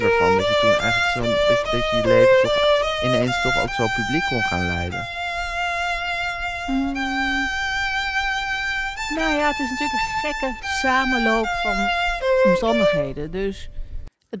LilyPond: \new Staff \with { instrumentName = "violin" } { \time 4/4 \tempo 4 = 147 ais'4 d''4 f''4 d''4 | dis''4 c''4 d''4 dis''4 | f''4 g''2. | f''1~ |
f''4 g''2.~ | g''2 a''8 g''8 a''4~ | a''2 g''2 | f''2 c''4 d''4 | }